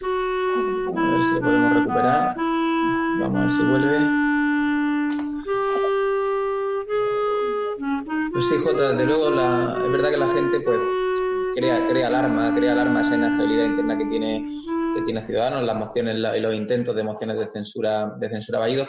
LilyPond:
\new Staff \with { instrumentName = "clarinet" } { \time 4/4 \tempo 4 = 127 fis'2 e'4 d'4 | b4 e'2 d'4~ | d'2.~ d'8 g'8~ | g'2~ g'8 gis'4.~ |
gis'8 cis'8 dis'8 f'8. fis'16 gis'8 dis'8 f'8~ | f'8 fis'4 f'4 fis'4.~ | fis'8 e'4 d'2~ d'8~ | d'2. e'4 | }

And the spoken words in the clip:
a ver si lo podemos recuperar. Vamos a ver si vuelve. Pues sí, Jota, desde luego la, es verdad que la gente pues crea, crea alarma, crea alarma esa inestabilidad interna que tiene, que tiene Ciudadanos, las mociones y los intentos de mociones de censura, de censura fallidos,